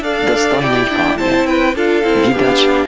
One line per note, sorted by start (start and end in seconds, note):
0.00 0.57 D4
0.00 0.60 A4
0.00 1.18 D5
0.00 0.60 F5
0.61 1.19 E4
0.61 0.89 G4
0.61 1.17 G5
0.89 1.16 D4
1.16 1.75 C4
1.16 1.74 E4
1.16 1.46 C5
1.16 1.46 A5
1.46 1.75 B4
1.46 1.75 G5
1.75 2.03 D4
1.75 2.03 F4
1.75 2.31 A4
1.75 2.86 F5
2.03 2.32 C4
2.03 2.32 E4
2.31 2.86 B3
2.31 2.86 D4
2.31 2.86 G4